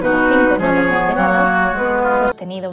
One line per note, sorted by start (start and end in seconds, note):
0.00 0.58 B2
0.00 0.59 D#4
0.00 0.58 F#4
0.00 0.59 B4
0.58 1.16 F3
0.58 0.88 C#4
0.58 1.15 G#4
0.58 1.77 C#5
0.88 1.16 B3
1.15 1.72 F#3
1.15 1.74 A#3
1.15 2.02 F#4
1.72 2.30 G#3
1.72 2.32 B4
1.79 2.32 B3
2.03 2.32 F4